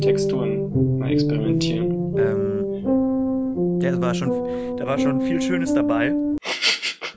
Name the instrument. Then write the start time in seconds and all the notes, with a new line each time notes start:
tuba
0.00 G3
0.73 C3
1.06 D3
1.44 E3
1.79 F3
2.12 G3
2.85 C4
3.55 F3
4.24 B3
4.96 C4
5.66 D4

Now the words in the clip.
Texturen mal experimentieren. Ähm, der war schon, da war schon viel Schönes dabei.